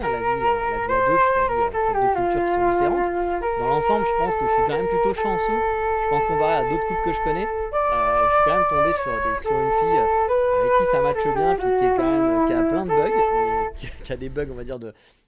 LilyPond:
\new Staff \with { instrumentName = "flute" } { \time 4/4 \tempo 4 = 140 ais'2 c''4. ais'8 | a'8 g'8 f'2. | ais'2 a'4 ais'4 | a'1~ |
a'2 d''2~ | d''4 cis''4 a'2 | b'2 a'8 g'8 fis'4 | e'2 a'2 | }